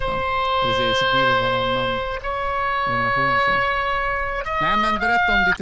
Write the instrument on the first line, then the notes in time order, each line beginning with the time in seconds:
oboe
0.00 C5
2.22 C#5
4.44 D#5
4.99 F5